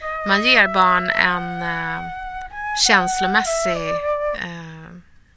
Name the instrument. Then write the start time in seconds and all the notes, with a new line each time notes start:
flute
0.01 D#5
0.62 E5
1.24 F#5
2.50 G#5
2.83 F#5
3.45 E5
3.74 D5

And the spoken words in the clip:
man ger barn en eh, känslomässig eh,